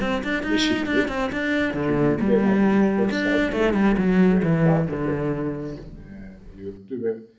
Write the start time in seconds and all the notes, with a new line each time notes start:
0.00 C4
0.23 D4
0.42 D#4
0.86 D4
1.08 C4
1.32 D4
1.74 D3
2.20 G3
3.10 D4
3.52 A3
3.73 G3
3.97 F#3
4.43 E3
4.87 D3